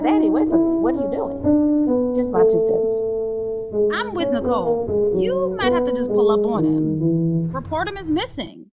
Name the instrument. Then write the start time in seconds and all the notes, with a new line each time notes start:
tuba
0.00 D#4
0.50 E4
0.95 C#4
1.43 D4
1.86 B3
2.33 A3
3.72 G#3
4.19 C#4
4.44 B3
4.64 A#3
4.87 G#3
5.12 F#3
5.62 B3
6.08 G#3
6.54 D#3
6.99 E3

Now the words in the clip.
daddy away from me. What are you doing? Just my two cents. I'm with Nicole. You might have to just pull up on him. Report him as missing.